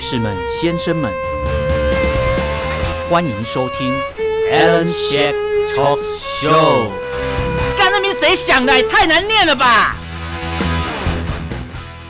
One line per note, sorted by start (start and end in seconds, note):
0.00 0.67 A#4
0.67 3.42 C5
3.42 4.11 C#5
4.17 4.81 A4
4.81 6.19 G#4
6.21 6.87 C#5
6.87 8.60 B4
8.62 8.96 A4